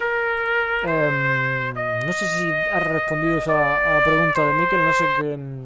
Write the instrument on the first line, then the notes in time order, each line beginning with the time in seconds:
trumpet
0.00 A#4
0.86 C5
1.75 D#5
3.48 D5
4.35 C5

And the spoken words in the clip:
Em, no sé si has respondido a, la pregunta de Mikel, no sé qué,